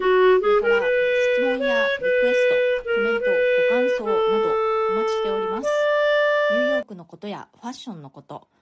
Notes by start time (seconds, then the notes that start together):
0.00 F#4
0.40 G#4
0.62 A#4
0.80 B4
1.59 C#5
2.00 B4
2.84 A#4
3.20 B4
4.04 A4
5.62 D5